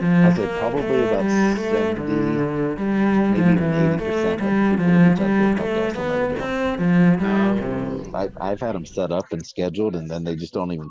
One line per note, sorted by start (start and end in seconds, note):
0.00 0.36 F3
0.36 0.76 A#3
0.80 1.19 A3
1.19 1.56 G3
1.56 1.96 A3
1.97 2.77 D3
2.77 3.36 G3
3.36 3.56 F3
3.59 3.98 E3
3.98 4.38 A3
4.39 4.78 G3
4.78 5.17 F3
5.17 5.57 G3
5.58 5.94 A3
5.94 6.34 B3
6.39 6.78 C4
6.78 7.18 F3
7.18 7.58 G3
7.59 7.99 C3